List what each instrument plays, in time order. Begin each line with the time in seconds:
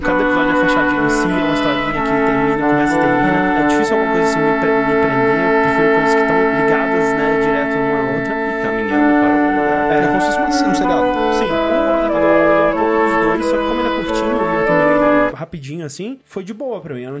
0.01 bassoon B3, clarinet D4, oboe F#4, flute B4
0.96 bassoon A3
1.27 bassoon G#3, oboe B4, flute E5
1.94 bassoon A3, clarinet C#4, oboe A4
2.56 bassoon D3, clarinet D4, flute F#5
2.88 bassoon E3
3.21 bassoon F#3
3.56 bassoon D3
3.85 bassoon A3, clarinet C#4, flute E5
8.86 clarinet D4, bassoon D4, flute F#5
9.54 bassoon D3
10.15 bassoon D4
10.48 bassoon C#4
10.82 bassoon B3, oboe B4
11.13 bassoon A3
11.45 bassoon G#3, clarinet E4, flute E5
12.08 bassoon E3, oboe G#4, flute D5
12.72 bassoon A3, oboe A4, flute C#5
13.38 bassoon G#3, oboe B4, flute B4
14.06 bassoon A3, flute C#5
14.37 oboe A4
14.65 bassoon B3, clarinet D4, flute D5
15.00 oboe G#4